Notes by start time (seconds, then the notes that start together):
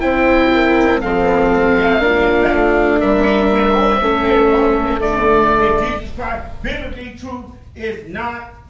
0.00 C4 E4 C5 G5
0.53 A#4
1.01 F3 C4 A4 F5
1.98 A#3 D4
2.05 F4
2.52 A3
2.99 G3 A#4 E5
4.01 A3 C#4 A4
5.00 D3 A3 D5